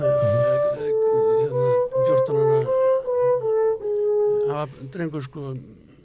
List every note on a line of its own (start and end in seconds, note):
0.00 0.76 D5
0.76 1.50 A4
1.50 1.88 B4
1.91 2.28 C5
2.28 2.64 A4
2.64 3.02 C5
3.03 3.40 B4
3.40 3.78 A4
3.80 4.56 G#4